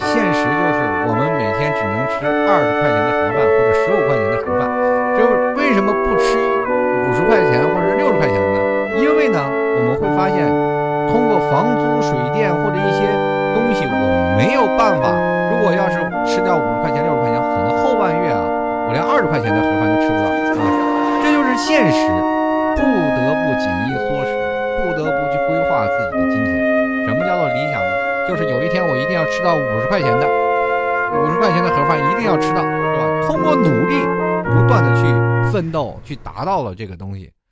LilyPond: <<
  \new Staff \with { instrumentName = "trumpet" } { \time 4/4 \tempo 4 = 54 d''4 e''4 fis''4 e''4 | d''4 cis''4 b'4 e''4~ | e''4 fis''2~ fis''8 g''8~ | g''4. gis''4 f''4.~ |
f''4. g''4 ais''4.~ | ais''8 gis''4 fis''4 f''4 dis''8~ | dis''8 f''4 dis''4. f''4 | cis''8 c''8 cis''4 c''4 ais'4 | }
  \new Staff \with { instrumentName = "horn" } { \time 4/4 a'2 d''4 cis''4 | b'4 g'4 fis'4 b'4 | a'2.~ a'8 b'8~ | b'8 c''2 ais'4.~ |
ais'2.~ ais'8 dis''8~ | dis''4. c''4 cis''4 dis''8~ | dis''4 cis''8 c''2~ c''8 | ais'2 a'4 f'4 | }
  \new Staff \with { instrumentName = "trombone" } { \time 4/4 fis'4 e'4 a'4. g'8 | fis'4 e'4 d'2 | cis'4 d'2.~ | d'8 dis'2 d'4.~ |
d'4. dis'4 f'4 fis'8~ | fis'8 dis'4 gis'2~ gis'8~ | gis'2. f'4~ | f'4 fis'8 dis'8 c'8 cis'16 dis'16 cis'4 | }
  \new Staff \with { instrumentName = "tuba" } { \time 4/4 d'4 cis'4 d'4 a4 | b4. ais8 b8 a8 g4 | a4 d2~ d8 g8~ | g8 c'4 f4 ais4.~ |
ais4. dis'4 d'4 dis'8~ | dis'8 c'4 gis4 cis'4 c'8~ | c'8 cis'4 gis4. a4 | ais4 dis4 f4 ais,4 | }
>>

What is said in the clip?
现实就是我们每天只能吃二十块钱的盒饭或者十五块钱的盒饭。这为什么不吃五十块钱或者是六十块钱的呢？因为呢，我们会发现，通过房租、水电或者一些东西，我们没有办法。如果要是吃掉五十块钱、六十块钱，可能后半月啊，我连二十块钱的盒饭都吃不到啊。这就是现实，不得不紧衣缩食，不得不去规划自己的金钱。什么叫做理想呢？就是有一天我一定要吃到五十块钱的，五十块钱的盒饭一定要吃到，是吧？通过努力不断的去奋斗，去达到了这个东西